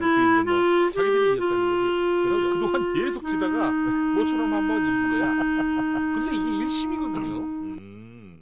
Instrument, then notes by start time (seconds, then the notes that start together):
clarinet
0.00 E4
0.45 F4
0.93 G4
1.37 F4
3.21 D#4